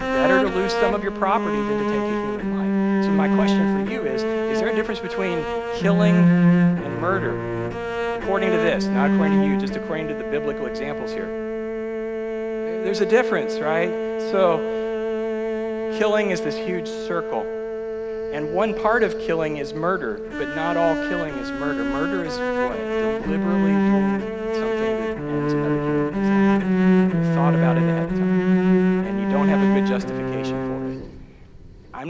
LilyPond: \new Staff \with { instrumentName = "cello" } { \time 4/4 \tempo 4 = 62 c'8 ais8 gis4. g4. | a4 ais4 f4 ais,4 | ais8 a8 g4 a2~ | a1~ |
a1~ | a4 d'4 cis'4 b8 a8 | g4 a4 d4 g8 fis8 | e4 fis4 g4 c4 | }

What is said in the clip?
better to lose some of your property than to take a human life. So, my question for you is Is there a difference between killing and murder? According to this, not according to you, just according to the biblical examples here. There's a difference, right? So, killing is this huge circle. And one part of killing is murder, but not all killing is murder. Murder is what? Deliberately doing something that ends another human being's life. And you thought about it ahead of time, and you don't have a good justification for it. I'm